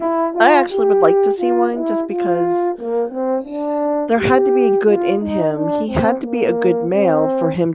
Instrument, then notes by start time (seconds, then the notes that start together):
horn
0.00 E4
0.34 F4
0.70 G4
1.38 F4
1.74 E4
2.08 F4
2.78 A#3
3.08 C4
3.44 D4
4.16 G4
4.85 F4
5.19 D#4
5.53 D4
5.86 C4
6.22 A#3
6.91 C4